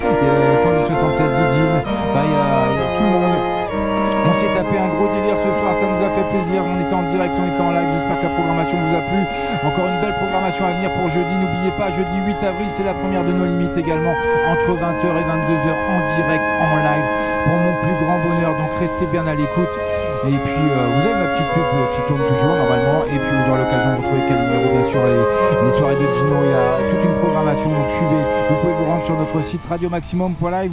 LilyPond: <<
  \new Staff \with { instrumentName = "violin" } { \time 4/4 \tempo 4 = 65 ais'4 f''4 dis''2 | cis''4 c''2 f''4~ | f''1~ | f''2. g''4 |
gis''1~ | gis''4 dis''4 f''2 | fis''4 gis''8 fis''8 f''4 dis''4 | cis''2 c''2 | }
  \new Staff \with { instrumentName = "flute" } { \time 4/4 f'2 ais'4 gis'4 | ais'4 gis'2.~ | gis'1~ | gis'2. ais'4 |
c''1~ | c''2 cis''2~ | cis''4 gis'4. ais'8 c''4 | cis''8 b'8 ais'4 gis'2 | }
  \new Staff \with { instrumentName = "horn" } { \time 4/4 d'4 c'4 ais4 f'4 | dis'2. cis'4~ | cis'1~ | cis'1 |
dis'1~ | dis'4 gis'2. | cis'4 dis'4 f'8 g'8 gis'4~ | gis'4 dis'2. | }
  \new Staff \with { instrumentName = "bassoon" } { \time 4/4 ais4 a4 g4 f4 | g4 gis2 cis'4~ | cis'2 cis2~ | cis2 cis'4 ais4 |
gis1~ | gis2 cis'4~ cis'16 b8. | ais4 c'4 cis'4 gis8 fis8 | f4 g4 gis2 | }
>>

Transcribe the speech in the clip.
euh, Candy76, Didine, enfin, il y, a, il y a tout le monde. On s'est tapé un gros délire ce soir, ça nous a fait plaisir. On était en direct, on était en live. J'espère que la programmation vous a plu. Encore une belle programmation à venir pour jeudi. N'oubliez pas, jeudi 8 avril, c'est la première de nos limites également, entre 20h et 22h en direct, en live, pour mon plus grand bonheur. Donc restez bien à l'écoute. Et puis euh, vous avez ma petite pub euh, qui tourne toujours normalement. Et puis vous aurez l'occasion de retrouver Calimero bien sûr les, soirées de Gino. Il y a toute une programmation. Donc suivez. Vous pouvez vous rendre sur notre site radiomaximum.live.